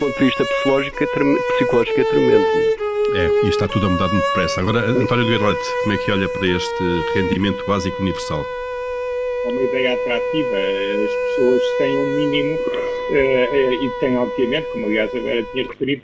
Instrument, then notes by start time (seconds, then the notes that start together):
violin
0.00 C#5
0.94 B4
1.85 A4
2.78 G#4
3.69 C#5
4.64 B4
6.46 A#4
7.41 B4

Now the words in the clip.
do ponto de vista psicológico, é, psicológico, é tremendo. Não? É? é, e está tudo a mudar muito depressa. Agora, António Guerleite, como é que olha para este rendimento básico universal? É uma ideia atrativa. As pessoas têm um mínimo uh, e têm, obviamente, como aliás a Vera tinha referido,